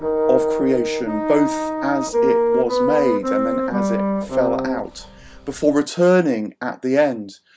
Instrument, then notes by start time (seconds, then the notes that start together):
bassoon
0.00 D#3
1.04 D#4
2.12 A#3
2.67 B3
3.21 C4
3.71 G3
4.28 C3